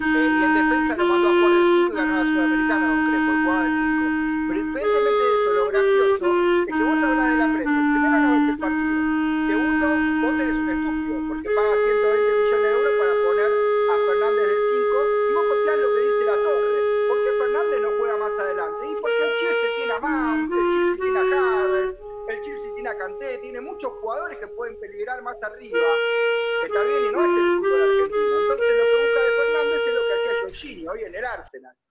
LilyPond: \new Staff \with { instrumentName = "clarinet" } { \time 4/4 \tempo 4 = 63 dis'4 f'4 dis'2~ | dis'4 gis'4 g'8 f'8 dis'4 | d'4 dis'2. | gis'1~ |
gis'1 | ais'4 dis'8 f'8 fis'4 gis'4~ | gis'2. ais'4 | gis'8 f'8 g'8 gis'8 ais'2 | }